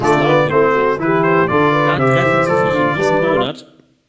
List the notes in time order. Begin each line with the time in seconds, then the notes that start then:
0.00 D3 A3 F4 D5
0.24 B3
0.49 A3 C4 E4 C5
0.74 F#4
0.99 E3 E4 G4 B4
1.22 C5
1.47 D3 F4 A4 D5
1.71 B4
1.96 C3 G4 C5 E5
2.22 E3
2.45 F3 A4 D5
2.70 D3 F4
2.96 G3 D4 B4
3.22 E4
3.35 F4